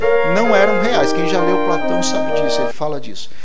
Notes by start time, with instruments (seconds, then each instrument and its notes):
0.00 tuba A#3, trombone A#4, horn C#5, trumpet F5
0.44 trombone G#4, horn C5
0.91 tuba D#4, trombone G4, horn A#4, trumpet G5
1.36 tuba D4, trombone F4
1.80 tuba C4, trombone D#4, horn D#5
2.29 tuba A#3, horn D5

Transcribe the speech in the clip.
não eram reais. Quem já leu Platão sabe disso, ele fala disso.